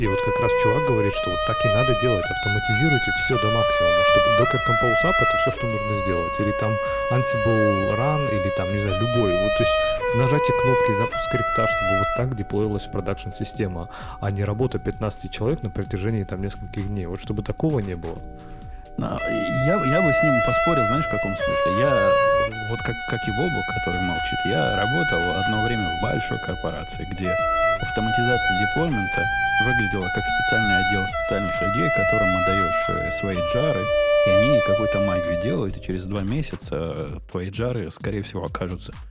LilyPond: \new Staff \with { instrumentName = "violin" } { \time 4/4 \tempo 4 = 54 b'4 dis''4 fis''4 d''4 | e''4 cis''2. | dis''4 b'4 e''4 fis''4~ | fis''1~ |
fis''4~ fis''16 e''2 cis''8.~ | cis''16 fis''2.~ fis''8.~ | fis''8 e''8 fis''4 g''4 fis''4 | e''2 d''2 | }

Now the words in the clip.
И вот как раз чувак говорит, что вот так и надо делать. Автоматизируйте все до максимума, чтобы Docker Compose Up это все, что нужно сделать. Или там Ansible Run, или там, не знаю, любой. Вот, то есть нажатие кнопки запуск скрипта, чтобы вот так деплоилась продакшн система, а не работа 15 человек на протяжении там нескольких дней. Вот чтобы такого не было. Я, я бы с ним поспорил, знаешь, в каком смысле? Я, вот как, как и Бобу, который молчит, я работал одно время в большой корпорации, где автоматизация деплоймента выглядела как специальный отдел специальных людей, которым отдаешь э, свои джары, и они какую-то магию делают, и через два месяца твои джары, скорее всего, окажутся